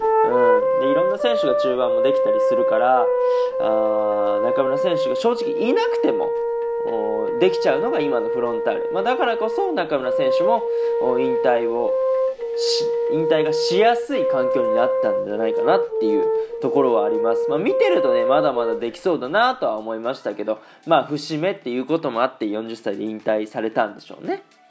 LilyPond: \new Staff \with { instrumentName = "horn" } { \time 4/4 \tempo 4 = 102 a'8 b'8 c''4 d''4 c''4~ | c''4 b'4 c''2~ | c''4 ais'2.~ | ais'1~ |
ais'4 c''4 ais'2 | c''4 ais'2. | c''2 ais'4 a'4 | ais'2 c''4. ais'8 | }